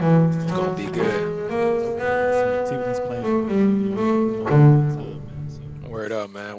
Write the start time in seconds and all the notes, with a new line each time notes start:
0.00 E3
0.49 F#3
1.01 G#3
1.49 A#3
1.98 B3
3.23 A3
3.48 G3
3.96 A3
4.50 D3